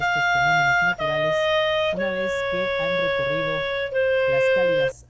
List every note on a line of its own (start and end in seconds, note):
0.00 0.95 F5
0.97 1.96 D#5
1.96 3.92 C#5
3.92 4.90 C5